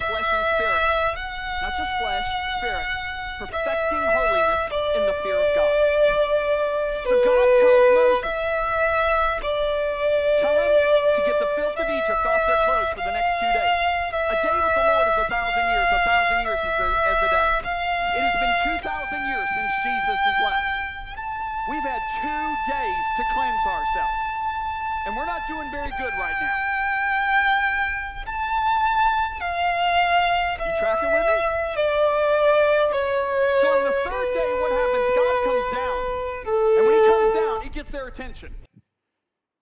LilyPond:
\new Staff \with { instrumentName = "violin" } { \time 4/4 \tempo 4 = 51 e''4 fis''2 e''4 | d''2 b'4 e''4 | d''2 e''4 f''4 | e''4 f''4 e''4 f''4 |
g''2 a''2~ | a''2 g''2 | a''4 f''4 e''4 d''4 | cis''4 b'2 a'4 | }